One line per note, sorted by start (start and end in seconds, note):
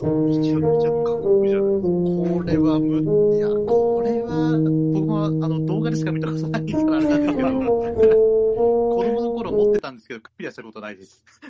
0.02 0.62 D#3
0.62 1.23 A#3
1.24 1.82 G3
1.82 2.43 F3
2.48 3.05 D#3
3.05 3.67 G#3
3.67 4.28 A#3
4.29 6.73 D#3
6.73 7.03 D#4
7.03 7.34 D4
7.36 7.64 C4
7.64 7.95 A#3
7.96 8.56 A3
8.56 9.48 A#3
9.51 9.79 G#3